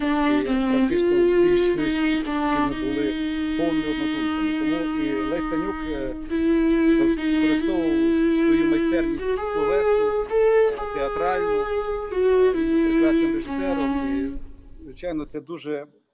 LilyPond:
\new Staff \with { instrumentName = "viola" } { \time 4/4 \tempo 4 = 134 d'4 c'4 f'2 | dis'4 d'4 dis'2~ | dis'1~ | dis'2 e'2 |
dis'4 e'2.~ | e'8 fis'8 gis'2 a'4 | gis'2. fis'4 | e'2 cis'2 | }